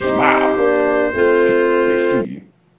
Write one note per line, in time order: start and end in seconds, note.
0.00 0.56 C4
0.00 0.57 D#4
0.00 1.11 G4
0.00 2.25 C5
0.56 1.13 A#3
0.56 1.13 D4
1.13 2.25 A3
1.13 2.25 C4
1.13 2.25 F4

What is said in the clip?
Smile. They see you.